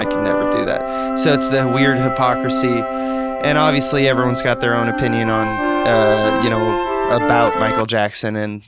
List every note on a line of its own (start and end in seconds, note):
0.00 0.65 B3
0.00 0.65 D4
0.00 5.22 G4
0.00 0.65 D5
0.65 5.54 C4
0.65 4.89 C4
0.65 4.56 E5
4.57 6.51 G5
4.89 5.21 D4
5.22 5.54 E4
5.22 7.18 C5
5.56 5.88 D4
5.56 5.88 F4
5.88 6.21 E4
5.88 6.20 G4
6.20 6.50 C4
6.20 6.53 E4
6.50 6.83 F4
6.50 6.86 F4
6.50 7.81 A5
6.84 7.16 E4
6.84 7.17 G4
7.17 7.50 D4
7.17 7.81 A4
7.17 7.50 F5
7.50 7.81 C4
7.50 7.81 E5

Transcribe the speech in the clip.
I could never do that. So it's the weird hypocrisy, and obviously everyone's got their own opinion on, uh, you know, about Michael Jackson and